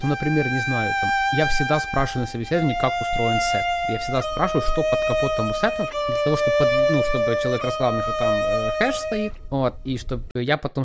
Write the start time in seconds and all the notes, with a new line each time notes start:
0.00 G5
2.52 F5
4.21 D#5
5.92 D5
7.61 D#5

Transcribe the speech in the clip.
Ну, например, не знаю, там, я всегда спрашиваю на собеседовании, как устроен сет. Я всегда спрашиваю, что под капотом у сета, для того, чтобы, подв... ну, чтобы человек рассказал мне, что там э, хэш стоит, вот, и чтобы я потом